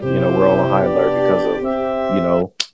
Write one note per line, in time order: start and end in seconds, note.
0.00 0.80 C3
0.00 0.83 E4
0.00 2.40 G4
0.00 0.81 C5
0.80 1.60 B3
0.80 1.61 D4
0.80 1.61 D5
1.60 2.40 C4
1.60 2.41 C4
1.60 2.43 E5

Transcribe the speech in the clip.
You know, we're all on high alert because of you know